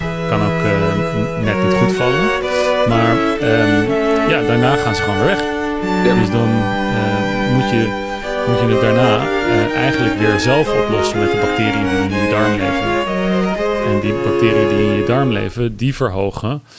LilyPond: <<
  \new Staff \with { instrumentName = "violin" } { \time 4/4 \tempo 4 = 124 e''2. cis''4 | fis''4 d''4 e''4 fis''4 | e''4 fis''2. | a''4 g''2.~ |
g''2 dis''4 f''4 | g''4 gis''4 dis''4 f''4~ | f''8 fis''8 gis''8 fis''8 f''4 dis''4~ | dis''4 cis''2. | }
  \new Staff \with { instrumentName = "violin" } { \time 4/4 b'2. ais'4 | cis''4 b'4 a'2~ | a'1~ | a'4 b'2.~ |
b'4 d''4 c''4 ais'4~ | ais'4 gis'8 ais'8 c''8 ais'8 gis'4 | ais'4 c''4 cis''4. c''16 ais'16 | c''4 gis'2. | }
  \new Staff \with { instrumentName = "viola" } { \time 4/4 gis'2. fis'4~ | fis'2 e'4 d'4 | cis'4 d'2.~ | d'1~ |
d'4 g'4. gis'8 g'8 f'8 | dis'2 gis'8 fis'8 f'8 dis'8 | cis'4 dis'4 cis'8 f'8 ais'4 | gis'8 fis'8 f'2. | }
  \new Staff \with { instrumentName = "cello" } { \time 4/4 e2. fis4 | ais4 b4 cis'4 d'4 | a4 d'2. | fis4 g2.~ |
g4 b4 c'4 d'4 | dis'8 cis'8 c'8 ais8 gis4 cis'8 c'8 | ais4 gis4 ais8 gis8 fis4 | gis4 cis2. | }
>>